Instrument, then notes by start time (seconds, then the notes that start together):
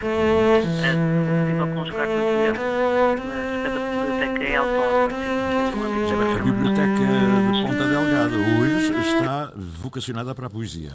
cello
0.01 A3
0.63 E3
1.91 A3
2.56 B3
3.17 C4
4.49 B3
5.10 C4
5.73 G#3
6.39 G3
7.67 D4
8.29 D#4
8.92 E4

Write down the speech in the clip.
Uhum. É, se for possível conjugar, tanto melhor. Mas cada biblioteca é autónoma, sim, no âmbito Mas da bem, a programação. Biblioteca de Ponta Delgada hoje está vocacionada para a poesia.